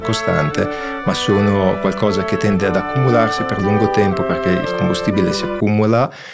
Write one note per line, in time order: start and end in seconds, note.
0.00 0.51 A3
0.00 1.02 A4
0.00 0.54 C#5
0.00 0.49 E5
0.49 0.77 D4
0.49 2.06 D5
0.49 1.52 F#5
0.77 1.03 C#4
1.02 1.29 B3
1.02 2.05 B4
1.30 1.52 A3
1.52 2.04 G3
1.52 2.57 E5
2.06 2.58 A3
2.06 3.59 A4
2.06 2.57 C#5
2.57 3.06 D3
2.57 4.10 D5
2.57 3.61 F#5
3.06 3.31 D4
3.35 3.61 C4
3.59 4.11 B3
3.59 4.62 G4
3.59 4.10 G5
4.10 4.62 C4
4.10 5.12 C5
4.10 4.61 E5
4.61 5.10 F3
4.61 5.12 A4
4.61 5.60 D5
5.10 5.60 G3
5.10 5.38 G4
5.10 5.60 B4
5.38 5.60 F4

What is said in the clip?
costante ma sono qualcosa che tende ad accumularsi per lungo tempo perché il combustibile si accumula